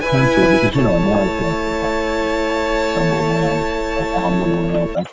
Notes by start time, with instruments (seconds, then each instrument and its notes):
0.00 cello E4, viola E4, violin B4 G#5
0.73 cello A3, violin C#5 A5